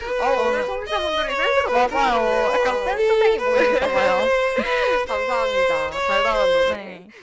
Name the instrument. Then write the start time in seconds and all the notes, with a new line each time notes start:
violin
0.00 B4
0.86 D#5
1.28 C#5
1.66 B4
1.90 A#4
2.10 B4
2.96 A4
3.38 B4
3.80 C5
4.64 B4
5.06 C5
5.91 C#5
6.32 C5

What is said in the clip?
아 오늘 청취자분들이 센스가. 넘치시는데요 약간 아, 센스쟁이 보이니까 봐요. 감사합니다 달달한 노래 네.